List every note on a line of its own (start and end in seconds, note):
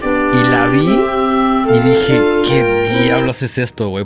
0.00 0.84 B3
0.00 0.84 D4
0.00 1.64 G4
0.00 0.83 D5
0.84 1.64 C4
0.84 2.08 C4
0.84 1.67 E5
1.64 2.05 A3
1.64 2.47 A4
1.64 2.47 F5
2.08 2.47 D4
2.08 2.88 F4
2.47 2.88 A#3
2.47 3.29 A#4
2.47 3.29 G5
2.88 3.29 C4
2.88 3.29 E4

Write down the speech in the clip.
Y la vi y dije, ¿qué diablos es esto, güey?